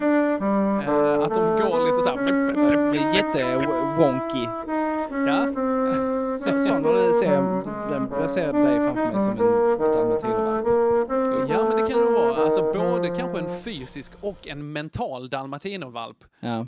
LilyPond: \new Staff \with { instrumentName = "bassoon" } { \time 4/4 \tempo 4 = 141 d'4 g4 d4 a4 | b4 cis'4 d'4 dis'4 | e'2. dis'4 | cis'4 c'2 cis'4 |
ais4 fis4 gis4 cis4 | d'4 dis'8 g8 ais4 dis4 | a4 ais4 c'4 a4 | ais4 dis4 f2 | }